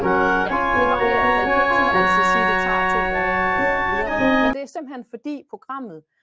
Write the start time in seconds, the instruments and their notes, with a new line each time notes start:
0.00 tuba F#3, trombone C#4, oboe A#4, clarinet F#5
0.48 tuba C#4, trombone F4, oboe C#5, clarinet G#5
0.75 tuba B3
0.98 tuba A#3, trombone F#4, clarinet A#5
1.21 tuba B3
1.44 tuba C#4, clarinet G#5
1.68 trombone F4
1.92 tuba F#3, trombone F#4, clarinet A#5
3.13 clarinet A5
3.58 tuba C#4
4.05 trombone D#4, oboe D#5, clarinet G#5
4.18 tuba C4